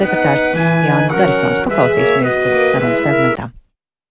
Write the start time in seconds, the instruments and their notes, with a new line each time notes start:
0.00 double bass B3, horn D#4, clarinet B4, trumpet F#5
0.54 double bass E3, horn E4, trumpet G#5
0.83 horn D#4
1.09 double bass F#3, horn C#4, clarinet A#4, trumpet F#5
1.67 double bass G#3, horn G#4, clarinet B4, trumpet E5
1.96 double bass A#3, clarinet C#5
2.21 double bass B3, horn F#4, clarinet B4, trumpet D#5
2.52 double bass A#3
2.77 double bass G#3, horn E4, trumpet E5
3.08 clarinet A#4